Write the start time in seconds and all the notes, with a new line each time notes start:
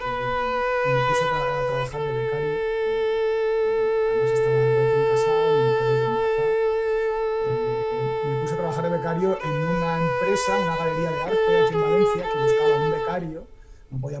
0.00 B4
1.92 A4
9.39 B4
11.28 A4
11.72 G#4
12.23 A4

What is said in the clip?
eh, y me puse a, trabajar de becario. Eh, eh, además estaba recién casado, mi mujer embarazada. me puse a trabajar de becario en una empresa, una galería de arte aquí en Valencia que buscaba un becario, no podía